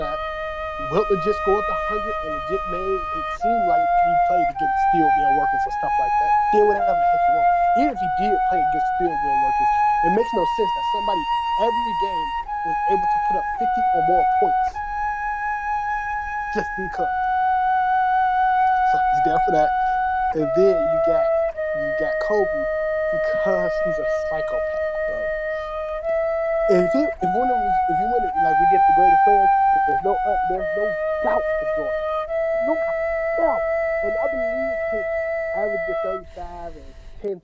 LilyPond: \new Staff \with { instrumentName = "flute" } { \time 4/4 \tempo 4 = 53 dis''2. f''4 | g''4 gis''4 f''4 fis''4 | gis''4 ais''2 gis''4 | fis''4 gis''2 fis''4~ |
fis''2 e''4 dis''4~ | dis''2. e''4 | fis''4 g''4. fis''8 dis''4~ | dis''8 e''2.~ e''8 | }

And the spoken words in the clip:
that. Wilt legit scored the hundred and legit made it seem like he played against steel mill workers and stuff like that. Did whatever the heck he want. Even if he did play against steel mill workers, it makes no sense that somebody every game was able to put up fifty or more points just because. So he's there for that. And then you got you got Kobe because he's a psychopath, bro. If you if one of them, if you win it like we did the greatest players, there's no uh, there's no doubt to Jordan, no doubt. And I believe his average of 35 and 10